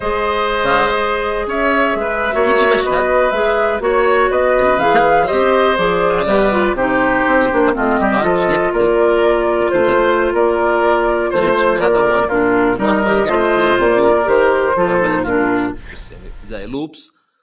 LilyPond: <<
  \new Staff \with { instrumentName = "flute" } { \time 4/4 \tempo 4 = 122 dis''2. e''4~ | e''4.~ e''16 dis''4 e''4 cis''16~ | cis''8. dis''4 f''4 dis''4 d''16~ | d''4.~ d''16 c''2 dis''16~ |
dis''4.~ dis''16 d''2 c''16~ | c''4 d''2 c''4 | d''4 ais'4 dis''2 | d''4 c''2 ais'4 | }
  \new Staff \with { instrumentName = "oboe" } { \time 4/4 c''2. cis''4 | b'8. cis''4 b'2 cis''16~ | cis''8. b'2 c''4~ c''16~ | c''8. b'4 g'2 f'16~ |
f'16 g'8 a'4 ais'2 c''16~ | c''4 ais'2 c''4 | ais'4 f'4 ais'4 c''4~ | c''8 ais'4. a'4 f'4 | }
  \new Staff \with { instrumentName = "clarinet" } { \time 4/4 gis'1~ | gis'8. fis'2 gis'4 fis'16~ | fis'4.~ fis'16 gis'4 g'4 gis'16~ | gis'8. g'8 f'8 dis'4. d'8 c'16~ |
c'8. f'2.~ f'16~ | f'1~ | f'4 d'4 dis'8 g'8 f'4~ | f'4 g'4 f'8 dis'8 d'4 | }
  \new Staff \with { instrumentName = "bassoon" } { \time 4/4 gis2. cis'4 | gis8. ais4 b4 gis4 ais16~ | ais8. b4 e4 c'4 f16~ | f8. g4 c4 c'8 ais8 a16~ |
a16 g8 f4 ais2 a16~ | a4 ais2 a4 | ais4 ais,4 g4 a4 | ais4 dis4 f4 ais,4 | }
>>